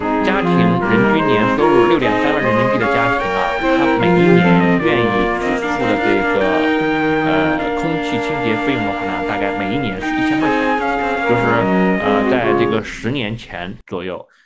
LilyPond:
<<
  \new Staff \with { instrumentName = "trumpet" } { \time 4/4 \tempo 4 = 150 gis'2 ais'4 c''4 | cis''4 dis''2 f''4 | g''2 f''4. dis''8 | d''4. dis''8 f''2 |
g''2. f''4~ | f''1~ | f''4 g''4 gis''4 f''4~ | f''4 dis''2 cis''4 | }
  \new Staff \with { instrumentName = "saxophone" } { \time 4/4 dis'4 f'4. dis'4. | ais'4 gis'4 c''4 cis''4~ | cis''4 c''8 ais'4 g'8 a'4 | f'2 ais'2~ |
ais'1~ | ais'1~ | ais'2 gis'2 | ais'2 gis'8 fis'8 f'4 | }
  \new Staff \with { instrumentName = "viola" } { \time 4/4 c'2 ais4 gis8 c'8 | f'4 dis'4 gis'2 | ais'4 e'4 f'4 c'4 | ais4. c'8 d'8 dis'8 f'8 d'8 |
dis'2. d'4~ | d'1~ | d'4 dis'2 cis'4~ | cis'2 c'4 gis4 | }
  \new Staff \with { instrumentName = "cello" } { \time 4/4 gis8 g8 f4 g4 gis4 | ais4 c'4 gis4 cis'4 | ais4 c'4 f2 | ais,4 ais4. c'8 d'8 ais8 |
dis'4 dis2 ais4~ | ais1~ | ais4 dis'4 c'4 cis'8 c'8 | ais8 gis8 fis4 gis4 cis4 | }
>>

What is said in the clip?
家庭人均年收入六点三万人民币的家庭啊，他每一年愿意支付的这个呃空气清洁费用的话呢，大概每一年是一千块钱，就是呃在这个十年前左右。